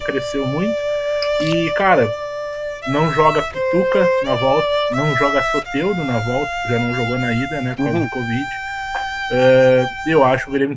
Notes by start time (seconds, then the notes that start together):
0.00 D5
2.82 E5
3.54 C5
4.24 D5
4.93 E5
5.64 F5
7.77 G5